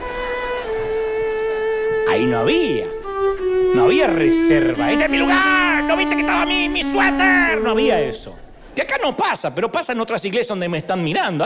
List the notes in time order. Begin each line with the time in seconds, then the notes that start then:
0.00 B4
0.64 A4
3.03 G4
3.38 F#4
4.06 E4
4.75 D4
5.06 C#4
5.42 D4
6.80 C#4
7.47 A3